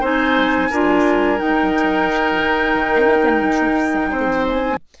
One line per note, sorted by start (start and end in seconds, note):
0.00 0.69 C4
0.00 0.70 D#4
0.00 0.68 C5
0.00 1.39 G#5
0.70 1.40 D4
0.70 1.38 F4
0.70 4.11 A#4
1.38 4.77 D#4
1.38 2.74 D#4
1.38 4.46 G5
2.74 3.42 D#3
3.42 4.10 D#4
4.11 4.77 C4
4.11 4.77 C5
4.48 4.77 G#5